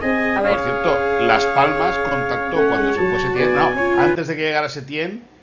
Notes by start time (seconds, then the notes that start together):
0.00 C4 G#4 D#5 G#5
0.40 C#4 C#5 F5
2.54 A3 C#4 F#5
2.76 G#3
2.95 F#3 F#4 A5
3.34 B3 D5 G#5
3.74 C#4 F4 C#5
3.97 B4